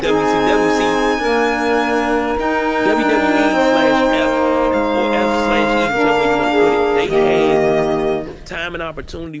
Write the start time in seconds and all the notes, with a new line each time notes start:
0.00 C4 D#4 G#4 G#5
1.18 A#3 D4 A#4
2.36 D#4 G5
2.97 D4
3.51 C4 C5
4.12 A#3
4.72 G#3 F5
5.89 A#3 D4 A#4
6.50 G#4
7.06 D#3 A#3 G4 D#5